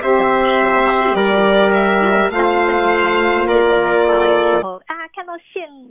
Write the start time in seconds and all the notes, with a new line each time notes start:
0.00 C4 G4 C5 E5
1.14 G3 A#4 D5
1.73 E5
2.30 A3 F4 C5 F5
3.47 A#3 A#4 D5
4.07 A4